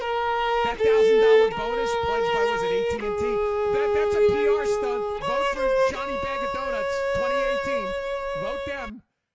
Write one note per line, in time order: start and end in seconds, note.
0.00 0.74 A#4
0.78 1.51 A4
1.51 2.99 A#4
3.00 5.21 G#4
5.21 5.56 C#5
5.56 5.93 C5
5.94 8.90 C#5